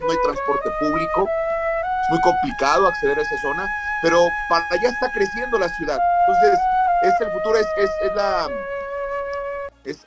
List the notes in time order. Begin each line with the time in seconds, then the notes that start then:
0.00 B4
0.34 C#5
0.61 D#5
1.24 E5
1.83 F#5
2.48 G#5
5.95 F5
6.56 F#5
6.87 F5
7.18 D#5
8.45 C#5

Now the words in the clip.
no hay transporte público, es muy complicado acceder a esa zona, pero para allá está creciendo la ciudad. Entonces, es el futuro, es, es, es la, es,